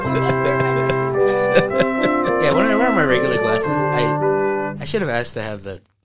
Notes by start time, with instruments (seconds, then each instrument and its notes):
0.00 tuba C3, trombone E4, horn G4, trumpet C5
1.13 tuba G3, trombone B3, trumpet D5
1.69 trombone C4, tuba C4, trumpet E5
1.96 tuba D4, horn F4
2.23 tuba A#3, trumpet D5
2.52 tuba C4, horn E4, trumpet E5
3.08 tuba F#3, horn A4, trumpet D5
3.37 trombone A3
3.63 tuba D3, trombone D4, trumpet C5
3.77 horn G4
3.89 horn F#4
4.18 tuba G3, horn G4, trumpet B4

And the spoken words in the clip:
I wear my regular glasses. Yeah, when I wear my regular glasses, I I should have asked to have the